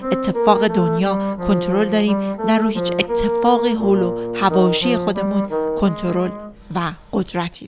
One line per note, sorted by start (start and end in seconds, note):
0.00 0.33 C4
0.33 0.67 A#3
0.67 1.01 A3
1.02 1.36 G3
1.37 2.05 F3
2.05 2.36 G3
2.36 2.71 A3
2.74 3.07 F3
3.07 3.76 A#3
3.77 4.46 A#2
4.48 4.80 D#3
4.80 5.13 F3
5.13 5.48 G3
5.49 5.83 D#3
5.83 6.52 G#3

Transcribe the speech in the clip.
اتفاق دنیا کنترل داریم نه رو هیچ اتفاق حول و هواشی خودمون کنترل و قدرتی